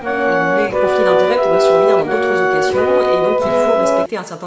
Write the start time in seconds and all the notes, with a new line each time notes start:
0.00 A#3 C#4 C#5 F#5
0.69 B3 F#4 B4 D5
1.36 G4 E5
2.02 A#3 F#4 C#5 F#5
2.71 B3 B4 D#5
3.40 G#3 B3 E5
3.73 C#4